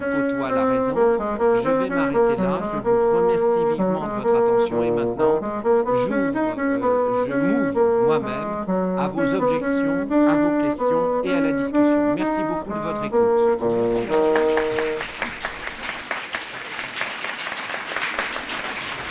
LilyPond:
\new Staff \with { instrumentName = "bassoon" } { \time 4/4 \tempo 4 = 128 cis'4 c'4 ais8 gis8 ais8 c'8 | cis'8 ais8 fis8 gis8 ais2 | fis8 gis8 ais4 ais,4 dis8 gis8 | ais8 b8 cis'8 dis'8 cis'8 b4 cis'8~ |
cis'8 ais4 gis4 fis4 cis'8 | b8 cis'4 d'4. b4 | cis'4 d'4 dis'4 gis4 | ais4 ais,4 dis2 | }